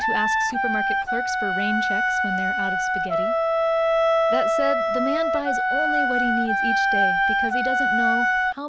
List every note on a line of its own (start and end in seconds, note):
0.00 0.52 A5
0.52 1.04 G5
1.06 3.08 F#5
3.08 5.41 E5
5.44 6.46 F#5
6.46 7.50 G5
7.50 8.53 F#5